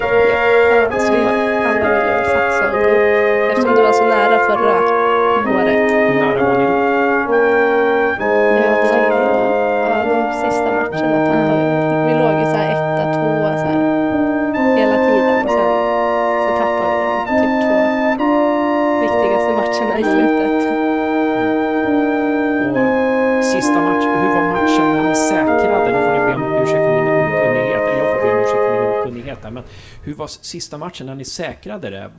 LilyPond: <<
  \new Staff \with { instrumentName = "trumpet" } { \time 4/4 \tempo 4 = 66 f''4 gis''4 f''4 dis''4 | f''4 cis''4 dis''4 f''4 | g''4 gis''4 f''2 | g''1 |
a''4 ais''2 a''4 | ais''2 g''2~ | g''4 gis''2 g''4 | f''4 dis''2. | }
  \new Staff \with { instrumentName = "horn" } { \time 4/4 cis''4 dis''4. cis''8 c''4~ | c''4 ais'4 gis'2 | ais'4 c''2 ais'4~ | ais'1 |
c''4 d''2 dis''4 | d''2 ais'2~ | ais'4 c''4 ais'2 | gis'4 g'4 c''2 | }
  \new Staff \with { instrumentName = "trombone" } { \time 4/4 ais'4 gis'2. | f'2 dis'4 cis'4~ | cis'4 dis'2 d'4 | dis'1~ |
dis'4 f'2 dis'4 | f'2 dis'2~ | dis'2 f'4. dis'8~ | dis'8 d'8 dis'2 gis'4 | }
  \new Staff \with { instrumentName = "tuba" } { \time 4/4 ais4 c'4 cis'4 gis4 | a4 ais4 c'4 cis'4 | ais4 gis2 ais4 | dis2. dis'8 d'8 |
c'4 ais2 c'4 | d'4 ais4 dis'2 | d'4 c'4 d'4 dis'4 | ais4 dis4 gis2 | }
>>